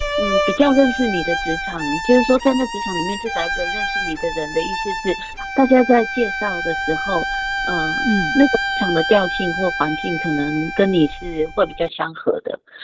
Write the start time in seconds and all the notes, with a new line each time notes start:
0.00 D5
0.60 G5
1.78 A5
2.39 A#5
3.25 G5
4.16 A5
5.37 G5